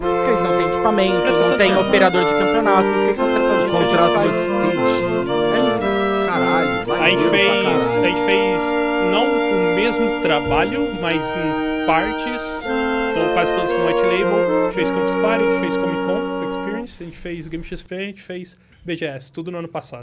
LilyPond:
<<
  \new Staff \with { instrumentName = "violin" } { \time 4/4 \tempo 4 = 114 c''2 d''4 dis''4 | f''4 ais'4 c''4 d''4 | c''2 d''4 e''4 | f''4 d''4. dis''8 f''4~ |
f''1~ | f''4 g''2. | f''4 dis''4 cis''4 c''4 | ais'1 | }
  \new Staff \with { instrumentName = "clarinet" } { \time 4/4 a'2 ais'2 | a'4 g'4 f'2~ | f'2. g'4 | a'4 f'4 ais'8 a'8 ais'4~ |
ais'1~ | ais'1 | c''2~ c''8 ais'4 a'8 | ais'1 | }
  \new Staff \with { instrumentName = "saxophone" } { \time 4/4 f'2. ais8 c'8 | d'2 c'4 ais4 | a8 ais8 c'8 a8 ais2 | c'4 ais8 a8 ais8 c'8 d'4~ |
d'1~ | d'4 dis'2. | c'4 f'2~ f'8 dis'8 | cis'1 | }
  \new Staff \with { instrumentName = "bassoon" } { \time 4/4 f2 ais4 g4 | d4 g4 a4 ais4 | f8 g8 a8 f8 ais8 a8 g4 | f4 ais2.~ |
ais1~ | ais4 dis'2. | a2 ais4 f4 | fis1 | }
>>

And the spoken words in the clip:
Vocês não têm equipamento, Prestação não tem serviço. operador de campeonato, vocês contratam a O gente, a gente contrato faz. você... Entendi. É isso. Caralho, A maneiro gente, pra fez, caralho. a gente fez não o mesmo trabalho, mas em partes, to- quase todos com White Label. A gente fez Campus Party, a gente fez Comic Con Experience, a gente fez Game XP, a gente fez BGS, tudo no ano passado.